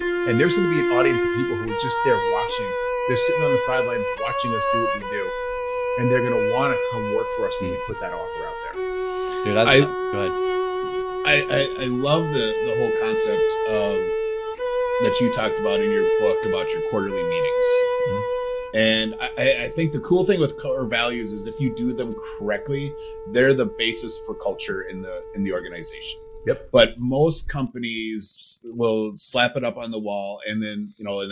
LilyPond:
\new Staff \with { instrumentName = "violin" } { \time 4/4 \tempo 4 = 72 f'2 ais'4 b'4~ | b'4 cis''4 b'2~ | b'4. ais'4 fis'4.~ | fis'2~ fis'8 a'4.~ |
a'4. b'4 a'4.~ | a'8 b'2 a'4.~ | a'1~ | a'1 | }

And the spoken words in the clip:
And there's going to be an audience of people who are just there watching. They're sitting on the sidelines watching us do what we do and they're going to want to come work for us when mm. we put that offer out there. Dude, I, I, go ahead. I, I, I love the the whole concept of that you talked about in your book about your quarterly meetings. Mm-hmm. And I, I think the cool thing with core values is if you do them correctly, they're the basis for culture in the in the organization. Yep. But most companies will slap it up on the wall and then, you know, and